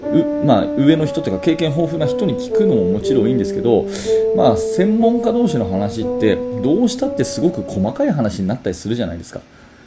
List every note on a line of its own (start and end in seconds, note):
0.01 1.01 D4
1.01 2.00 C#4
2.00 2.49 B3
2.49 2.99 A3
3.01 4.01 G3
4.03 4.99 A3
4.99 5.99 A#3
6.00 7.00 B3
7.01 7.98 C#4